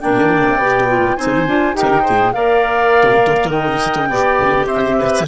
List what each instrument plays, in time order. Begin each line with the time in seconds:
0.00 bassoon A#3, clarinet D4, oboe D5, flute G5
0.58 bassoon B3, clarinet G4
0.88 clarinet F4
1.16 bassoon C4, clarinet D#4, oboe C5, flute G#5
1.46 bassoon D4, clarinet F4
1.73 bassoon D#4, clarinet G4, oboe A#4, flute G5
2.01 clarinet G#4, oboe C5
2.32 bassoon A#3, clarinet A#4, oboe D5, flute F5
3.49 bassoon D#4, oboe D#5, flute G5
4.08 bassoon B3, clarinet G4, oboe D5
4.66 bassoon C4, oboe C5, flute E5
4.98 oboe B4